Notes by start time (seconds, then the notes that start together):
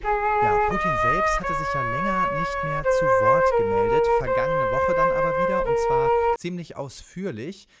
0.04 G#4
0.70 D#5
1.42 C#5
2.84 C5
3.51 A#4
4.26 C5
5.65 A#4